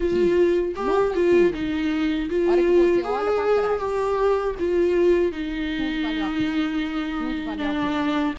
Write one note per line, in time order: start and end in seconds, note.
0.00 0.74 F4
0.75 1.13 G4
1.15 1.53 F4
1.53 2.29 D#4
2.29 3.04 F4
3.04 3.79 G#4
3.79 4.55 G4
4.59 5.32 F4
5.32 7.57 D#4
7.57 8.33 D4